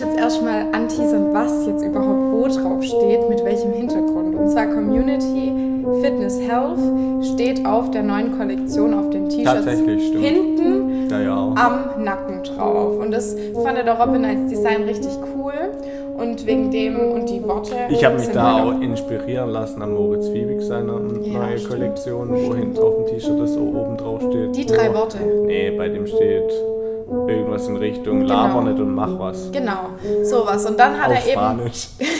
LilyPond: \new Staff \with { instrumentName = "tuba" } { \time 4/4 \tempo 4 = 62 dis'4 d'4 c'4 ais4 | dis'8 d'8 c'4 b4 c'4~ | c'4 d'4 dis'4 c'4 | cis'4 gis4 ais8 c'8 gis8 cis'8~ |
cis'4 c'8 ais8 gis8 ais8 c'8 cis'8~ | cis'8 gis2 cis'8 b8 a8 | d'8 cis'8 b8 a8 gis4 a4 | b4 c'4 fis4 gis4 | }